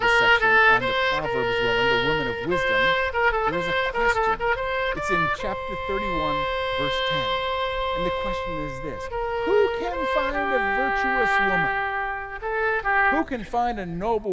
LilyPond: \new Staff \with { instrumentName = "oboe" } { \time 4/4 \tempo 4 = 145 ais'4 a'4 c''4 ais'4~ | ais'2 c''4. ais'8 | a'8 c''4 ais'8 a'8 ais'8 c''4 | d''4 c''2.~ |
c''1~ | c''2 ais'2 | c''4 g'2.~ | g'2 a'4 g'4 | }